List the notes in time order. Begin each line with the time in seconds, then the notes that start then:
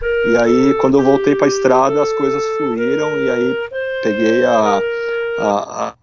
0.01 A#4
0.44 A4
0.96 G4
1.85 A4
2.77 A#4
3.70 C5
4.62 A#4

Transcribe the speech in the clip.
E aí quando eu voltei para a estrada as coisas fluíram e aí peguei a, a,